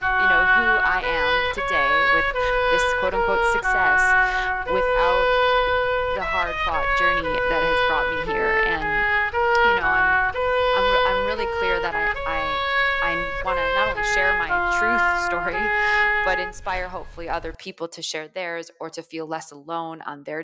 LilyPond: \new Staff \with { instrumentName = "oboe" } { \time 4/4 \tempo 4 = 116 fis'2 b'4 cis''4~ | cis''8 b'4. ais'4 fis'4~ | fis'4 b'2. | e''8 dis''8 cis''4 b'2 |
a'4 gis'4 ais'4 fis'4 | b'2 ais'4 gis'8 cis''8~ | cis''2 c''4 gis'4 | f'2 gis'2 | }